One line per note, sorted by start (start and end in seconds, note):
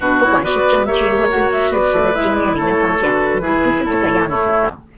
0.00 0.42 B2
0.00 0.23 D4
0.00 0.42 F#4
0.00 0.22 B4
0.23 0.43 E4
0.23 0.44 C#5
0.43 0.86 B3
0.43 0.86 F#4
0.43 0.86 B4
0.43 0.85 D5
0.85 1.72 A#3
0.85 1.28 G4
0.85 1.71 C#5
0.85 1.28 E5
1.28 2.13 F#4
1.28 1.51 F#5
1.51 1.72 E5
1.71 1.92 B3
1.71 2.56 B4
1.71 2.14 D5
1.92 2.14 A3
2.13 2.58 G#3
2.13 2.99 E4
2.13 2.34 E5
2.34 2.56 D5
2.56 3.00 A3
2.56 3.41 A4
2.56 3.02 C#5
2.99 3.40 D3
2.99 3.42 F#4
2.99 3.88 B4
3.40 3.83 E3
3.40 4.28 E4
3.40 3.84 G#4
3.85 4.28 A2
3.85 4.28 A4
3.85 4.70 C#5
4.28 4.70 A3
4.28 4.70 E4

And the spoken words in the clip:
不管是证据或是事实的经验里面，发现你不是这个样子的。